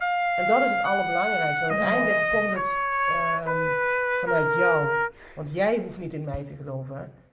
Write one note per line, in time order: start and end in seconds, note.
0.00 0.85 F5
0.85 1.69 F#5
1.69 2.55 D#5
2.56 3.41 C#5
3.46 4.26 B4
4.26 5.12 A#4